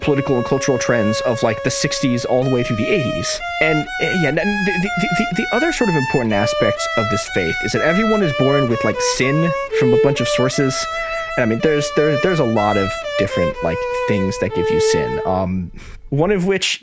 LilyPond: \new Staff \with { instrumentName = "violin" } { \time 4/4 \tempo 4 = 124 cis''1~ | cis''4 dis''2 f''4 | fis''4 gis''4 f''4 fis''4 | a''4 d''4 e''4 fis''4 |
e''4 d''4 cis''8 b'8 cis''4 | a'4 d''8. e''2~ e''16 | d''2 e''4 d''8 c''8 | b'2 a'2 | }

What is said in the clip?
political and cultural trends of like the 60s all the way through the 80s. And uh, yeah, and the, the, the, the other sort of important aspect of this faith is that everyone is born with like sin from a bunch of sources. And I mean, there's, there, there's a lot of different like things that give you sin. Um, one of which